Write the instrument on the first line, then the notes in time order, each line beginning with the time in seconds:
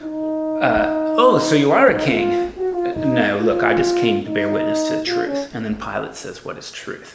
horn
0.00 D#4
1.68 C#4
1.89 D#4
2.08 F4
2.56 F#4
2.73 F4
2.93 D#4
3.39 F4
4.23 D#4
5.06 F4
5.26 C#4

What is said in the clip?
Uh, oh, so you are a king? No, look, I just came to bear witness to the truth. And then Pilate says, What is truth?